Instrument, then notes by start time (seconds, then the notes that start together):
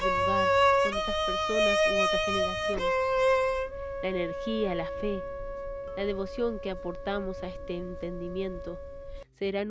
violin
0.00 C#5
0.91 D#5
2.78 C5
3.69 C#5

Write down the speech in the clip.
de lugar con otras personas u otra generación. La energía, la fe, la devoción que aportamos a este entendimiento serán